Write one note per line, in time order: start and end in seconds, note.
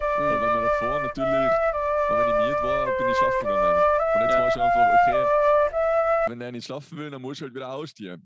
0.00 1.14 D5
1.17 1.72 E5
1.72 2.85 D5
2.85 3.42 C5
3.43 3.98 D5
3.98 4.56 E5
4.57 5.12 F5
5.12 5.69 D5
5.72 6.28 E5